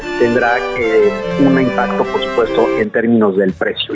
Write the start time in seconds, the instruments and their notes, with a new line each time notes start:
0.00 cello D4, viola F4, violin D5 A5
0.38 cello B3, viola G4, violin G5
0.81 cello A3, viola A4, violin C5 F5
1.01 cello G3, violin E5
1.21 cello F3, violin D5
1.63 cello G3, viola G4, violin B4
2.04 cello C4, violin C5 E5
2.43 cello C3, viola E4, violin G4 C5